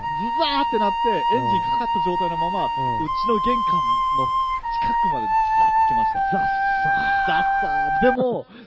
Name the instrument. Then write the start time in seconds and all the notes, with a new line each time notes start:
flute
0.00 A#5
3.06 C6
4.62 A#5
5.12 A5
6.13 G5